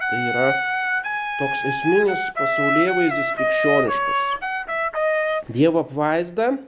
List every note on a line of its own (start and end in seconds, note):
0.00 1.03 F#5
1.03 2.06 G#5
2.07 2.33 F#5
2.35 2.87 E5
2.87 3.10 F#5
3.10 3.36 E5
3.36 3.87 D#5
3.87 4.39 C#5
4.41 4.67 F#5
4.67 4.93 E5
4.93 5.45 D#5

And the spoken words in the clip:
Tai yra toks esminis pasaulyje vaizdis krikščioniškas. Dievo apvaizda